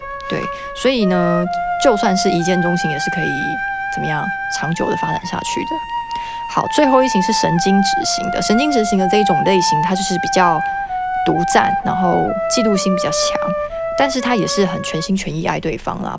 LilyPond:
\new Staff \with { instrumentName = "flute" } { \time 4/4 \tempo 4 = 127 cis''2 dis''4 f''4~ | f''4 g''2.~ | g''2 a''4 ais''4~ | ais''2 a''2 |
g''4 f''2 g''4 | a''4 g''2 fis''4 | g''4 fis''4 e''4 d''4~ | d''4 e''4 cis''2 | }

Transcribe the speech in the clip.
对，所以呢，就算是一见钟情，也是可以怎么样长久的发展下去的。好，最后一型是神经质型的。神经质型的这一种类型，它就是比较独占，然后嫉妒心比较强，但是他也是很全心全意爱对方啦。